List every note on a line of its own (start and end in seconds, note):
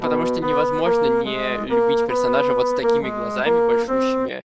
0.00 0.41 B2
0.41 0.83 B3
0.84 1.24 A#3
1.24 1.66 G#3
1.69 2.08 A#3
2.08 2.81 B3
2.82 3.01 A#3
3.01 3.43 G#3
3.43 3.85 A#3
3.87 4.28 C4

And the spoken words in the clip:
Потому что невозможно не любить персонажа вот с такими глазами большущими.